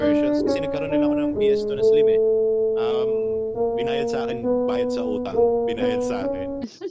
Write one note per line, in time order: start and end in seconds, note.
0.00 0.43 D4
0.45 0.89 C#4
0.89 1.34 D4
1.35 1.77 G#3
1.77 3.54 A3
3.54 4.42 A#3
4.42 5.31 B3
5.33 5.77 A#3
5.79 6.21 B3
6.21 6.64 C#4